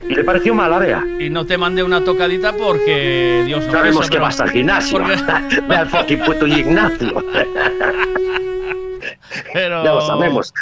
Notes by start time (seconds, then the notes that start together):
0.02 F4
1.50 F#4
2.50 G#4
3.01 F4
3.49 D#4
3.98 C#4
6.00 D#4
6.48 E4
7.00 F#4